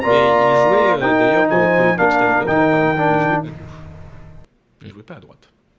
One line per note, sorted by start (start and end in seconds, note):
0.00 1.00 A#3
0.00 0.99 F4
0.00 1.00 D5
0.00 0.97 A#5
1.00 1.50 D#4
1.00 1.97 D#4
1.00 1.49 A#4
1.00 1.48 G5
1.49 1.98 F3
1.49 1.97 C5
1.49 1.97 G#5
1.97 2.47 A#3
1.97 2.45 D4
1.97 3.43 A#4
1.97 2.46 F5
2.46 3.44 D#3
2.46 2.96 D#4
2.46 3.43 G5
2.96 3.44 D4